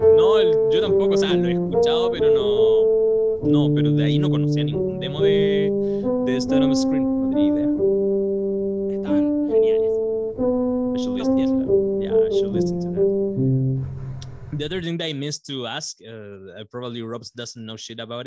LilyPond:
\new Staff \with { instrumentName = "tuba" } { \time 4/4 \tempo 4 = 139 a2 g4 f4 | ais4 a8 gis8 a2 | d2. fis4 | g2 b4 c'4~ |
c'4 d'4 g2~ | g4 d'4 a2 | b2 c'4 g4 | a8 g8 f4 g4 c4 | }